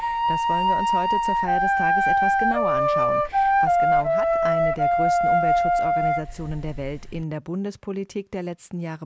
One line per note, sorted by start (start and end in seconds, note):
0.00 1.46 A#5
1.46 2.53 G5
2.53 3.26 D5
3.32 3.66 G5
3.66 4.02 F5
4.03 4.76 E5
4.77 6.23 F5